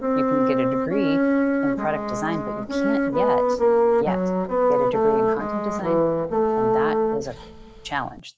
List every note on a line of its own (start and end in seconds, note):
0.00 0.88 C4
0.88 1.76 C#4
1.76 2.66 G#3
2.68 3.11 C#4
3.11 3.56 B3
3.58 4.03 A#3
4.05 4.48 F#3
4.48 4.91 B3
4.91 5.36 A3
5.37 5.82 G#3
5.82 6.26 E3
6.30 7.19 A3